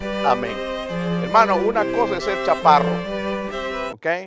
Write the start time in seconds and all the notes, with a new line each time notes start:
0.00 G3 G4 B4 D5
0.44 C4 C5 D#5
0.88 F3 G#4 D5
1.29 G3 G4 B4
1.51 F4
1.73 C3 E4 G4 C5
2.18 C4 G4 C5 E5
2.61 F3 A4 D5
3.03 G3 G4 B4
3.50 C4 C5 E5
3.71 B4